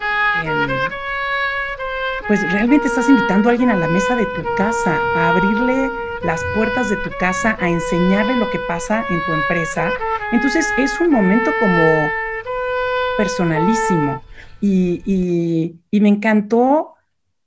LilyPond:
\new Staff \with { instrumentName = "oboe" } { \time 4/4 \tempo 4 = 135 gis'4 ais'8 c''8 cis''2 | c''4 gis'4 ais'2 | b'2 ais'2~ | ais'2 b'2 |
cis''4 b'2. | cis''2 b'8 a'8 gis'4~ | gis'4 a'2. | b'2~ b'8 a'4. | }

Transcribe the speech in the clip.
Em, pues realmente estás invitando a alguien a la mesa de tu casa, a abrirle las puertas de tu casa, a enseñarle lo que pasa en tu empresa. Entonces es un momento como personalísimo y, me encantó